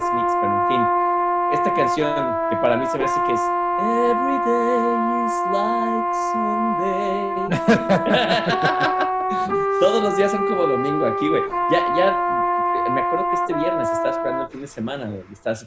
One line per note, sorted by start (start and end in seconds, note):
0.00 2.00 F4
2.00 3.00 E4
3.00 7.50 F4
7.50 8.50 E4
8.50 9.49 F#4
9.49 11.49 G4
11.50 13.50 F4
13.50 14.50 E4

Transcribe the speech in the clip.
Smiths, pero en fin. Esta canción que para mí se me hace que es Every day is like Sunday. Todos los días son como domingo aquí, güey. Ya, ya, me acuerdo que este viernes estaba esperando el fin de semana, güey, y estaba así